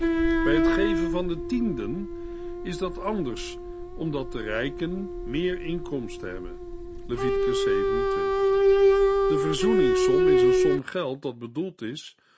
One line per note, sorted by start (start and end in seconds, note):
0.00 1.17 E4
1.17 7.17 F4
7.17 9.57 G4
9.57 10.77 F#4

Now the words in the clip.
Bij het geven van de tienden is dat anders, omdat de rijken meer inkomsten hebben. Leviticus 27. De verzoeningssom is een som geld dat bedoeld is